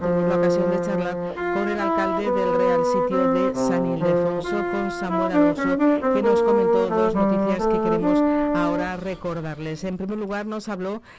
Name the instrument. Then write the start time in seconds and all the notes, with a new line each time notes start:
bassoon
0.00 F3
1.35 F4
1.78 E4
2.23 B3
3.09 C4
3.52 C3
3.99 F3
4.42 F4
5.08 E4
5.31 D4
5.56 C#4
5.77 D4
6.00 C4
6.21 A#3
6.89 A3
7.14 G3
7.57 A3
7.99 D4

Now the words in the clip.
Tuvimos la ocasión de charlar con el alcalde del Real Sitio de San Ildefonso, con Samuel Alonso, que nos comentó dos noticias que queremos ahora recordarles. En primer lugar, nos habló